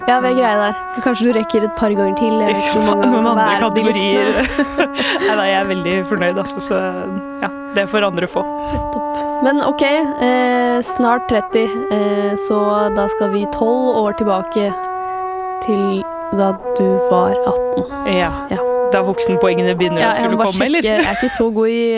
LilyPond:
\new Staff \with { instrumentName = "trombone" } { \time 4/4 \tempo 4 = 94 fis'2 e'4 d'4~ | d'2. cis'4~ | cis'1~ | cis'4 d'2.~ |
d'8 e'8 fis'4 g'2 | a'4 d'4 e'4 fis'4~ | fis'4 e'4 b2 | cis'4 b4 ais4 dis'4 | }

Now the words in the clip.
Ja, vi er greie der. Kanskje du rekker et par ganger til. Jeg vet ikke hvor mange ganger Noen kan andre kategorier. Nei da, jeg er veldig fornøyd, altså. Så ja, det får andre få. Topp. Men ok, eh, snart 30, eh, så da skal vi tolv år tilbake til da du var 18. Ja. Ja. Da voksenpoengene begynner Ja, å skulle komme, sjekke. eller? jeg er ikke så god i